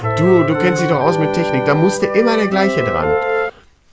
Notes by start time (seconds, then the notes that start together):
0.00 A2 A4 C5 E5
0.25 G4
0.50 D3 A4 F#5
0.77 F#4
1.00 G3 D4 B4 G5
1.99 G4 D5
2.50 C4 C5 E5
2.75 B3
2.98 A4 F5
3.05 A3